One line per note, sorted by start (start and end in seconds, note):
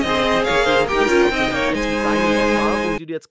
0.00 0.46 C4
0.00 0.88 G#4
0.00 0.43 D#5
0.06 0.45 C5
0.44 0.92 A#3
0.44 0.64 C#5
0.44 0.86 F5
0.64 0.85 C5
0.87 1.07 D#4
0.87 1.08 G4
0.87 1.31 A#4
0.87 1.72 G5
1.07 1.28 C#4
1.07 1.29 F4
1.29 1.51 C4
1.29 2.98 D#4
1.29 1.54 D#5
1.51 1.72 A#3
1.51 1.75 C#5
1.72 2.98 G#3
1.72 2.98 C5
1.72 2.98 G#5